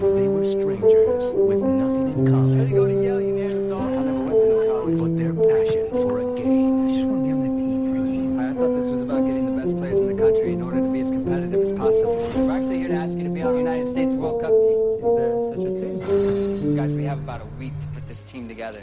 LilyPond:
\new Staff \with { instrumentName = "tuba" } { \time 4/4 \tempo 4 = 112 g4. a8 b8 g8 c'4 | c4 g2 c'4 | a4 e4 a4 b4 | c'1 |
b4 c'4 f8 g8 a8 f8 | c'4 f8 g8 a8 ais8 c'4 | f4 b4 c'8 ais8 a4 | ais4 fis4 g4 d4 | }